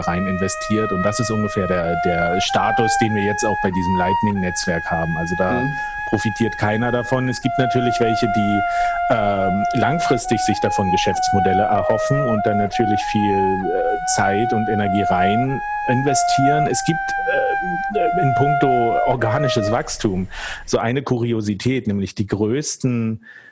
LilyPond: \new Staff \with { instrumentName = "flute" } { \time 4/4 \tempo 4 = 97 dis''2. f''4 | g''4 gis''4 ais''4 gis''4~ | gis''1 | f''1~ |
f''8 fis''8 gis''4 fis''4 dis''4 | f''8 fis''8 gis''4 fis''2 | f''4 gis''4 f''4 g''4~ | g''4 f''2 dis''4 | }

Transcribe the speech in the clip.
rein investiert und das ist ungefähr der, der Status, den wir jetzt auch bei diesem Lightning-Netzwerk haben. Also da mhm. profitiert keiner davon. Es gibt natürlich welche, die ähm, langfristig sich davon Geschäftsmodelle erhoffen und dann natürlich viel äh, Zeit und Energie rein investieren. Es gibt äh, in puncto organisches Wachstum so eine Kuriosität, nämlich die größten